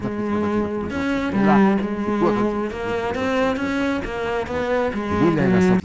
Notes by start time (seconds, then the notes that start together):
0.00 G#3
0.90 C#4
1.32 G3
1.81 G#3
2.70 A#3
3.14 C4
3.56 C#4
4.05 A#3
4.47 B3
4.93 G#3
5.39 F#3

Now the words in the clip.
תפקיד חברתי לפילוסוף, זו שאלה, יש ויכוח על זה, שאומרים פילוסוף צריך לשבת לחשוב את המחשבות, בלי לנסות